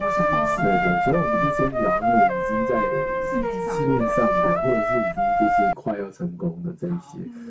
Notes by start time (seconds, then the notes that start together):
0.00 D5
0.57 F5
1.12 D5
1.71 D#5
2.01 F5
2.28 C5
3.42 A#4
3.99 D5
4.55 E5
5.16 F5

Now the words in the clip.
我想也是。对对，所以我们就先聊那个已经在市面上市面上的，或者是已经就是快要成功的这一些。